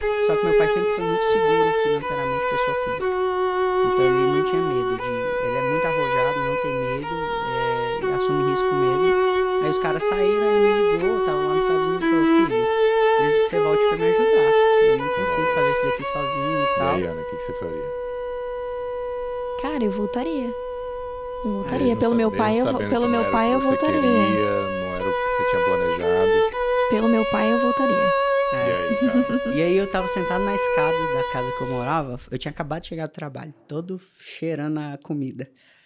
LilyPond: \new Staff \with { instrumentName = "violin" } { \time 4/4 \tempo 4 = 60 gis'4 a'4 b'4 fis'4~ | fis'4 b'2 ais'4 | fis'2 gis'4 fis'4 | e'8 a'4 gis'8 a'4 b'4 |
cis''4 b'2.~ | b'2. cis''4~ | cis''4 b'4 a'8 b'8 cis''4~ | cis''2 b'2 | }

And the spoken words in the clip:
Só que meu pai sempre foi muito seguro financeiramente, pessoa física. Então ele não tinha medo de. Ele é muito arrojado, não tem medo, é, assume risco mesmo. Aí os caras saíram, ele me ligou, eu tava lá nos Estados Unidos e falou: Filho, preciso que você volte para me ajudar. Eu não consigo Nossa. fazer isso daqui sozinho e E tal. aí, Ana, o que, que você faria? Cara, eu voltaria. Eu voltaria. Mesmo Pelo meu sabendo- pai, eu, pelo meu pai, eu voltaria. Queria, não era o que você tinha planejado. Pelo meu pai, eu voltaria. É. E aí, cara? E aí eu tava sentado na escada da casa que eu morava, eu tinha acabado de chegar do trabalho, todo cheirando a comida.